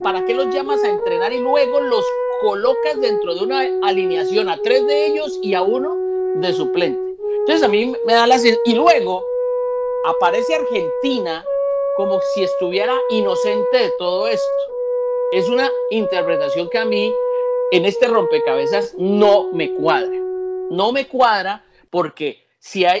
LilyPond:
\new Staff \with { instrumentName = "horn" } { \time 4/4 \tempo 4 = 92 fis'4 gis'8 ais'8 b'2 | ais'8 gis'8 fis'2 gis'4 | fis'2. gis'4 | ais'2 b'2~ |
b'4. cis''2 b'8~ | b'4. cis''4 b'4.~ | b'8 cis''4 b'2 ais'8~ | ais'4 fis'2. | }